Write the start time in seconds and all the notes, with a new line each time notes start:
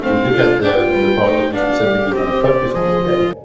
0.00 A3 C4 C5 F5
0.30 D4 F4 A4
0.61 B3 D4 D5 G5
0.75 F4
0.91 G3 B4
1.22 A3 D#4 C5
1.52 B3 D4 D5 F5
1.81 G3 G4
2.11 C4 C5 D#5
2.43 D5
2.73 F3 G#4 D#5
3.05 F4